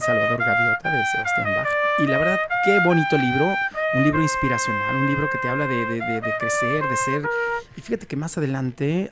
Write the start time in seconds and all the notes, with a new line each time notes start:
0.00 D#5
0.38 F5
0.83 G5
1.24 F5
1.44 D#5
1.64 D5
2.05 D#5
2.49 F5
2.89 G5
3.73 D#5
4.13 C5
5.99 F5
6.21 D#5
6.39 D5
6.80 C5
7.23 A#4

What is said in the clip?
Salvador Gaviota de Sebastián Bach. Y la verdad, qué bonito libro, un libro inspiracional, un libro que te habla de, de- de- de crecer, de ser. Y fíjate que más adelante